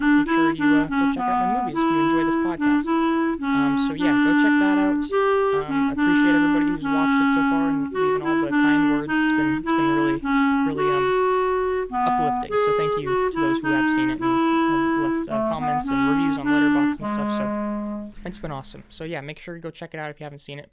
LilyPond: \new Staff \with { instrumentName = "clarinet" } { \time 4/4 \tempo 4 = 106 d'8 e'8 d'8 cis'8 b4 e'4~ | e'8 d'8 e'4 cis'4 d'4~ | d'4 g'4 cis'8 d'4. | cis'2 fis'8 e'8 d'4 |
dis'4 e'4 cis'4 fis'4~ | fis'4 b4 gis'4 fis'8 e'8 | dis'4 e'2 a8 b8 | cis'4 d'4 gis2 | }